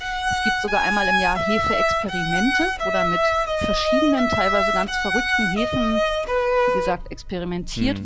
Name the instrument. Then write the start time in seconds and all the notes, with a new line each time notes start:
violin
0.00 F#5
0.67 G#5
1.34 E5
2.08 F#5
2.79 E5
3.46 D#5
4.16 E5
4.87 F#5
5.56 D#5
6.27 B4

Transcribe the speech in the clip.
Es gibt sogar einmal im Jahr Hefe-Experimente, wo dann mit verschiedenen, teilweise ganz verrückten Hefen, wie gesagt, experimentiert Mhm.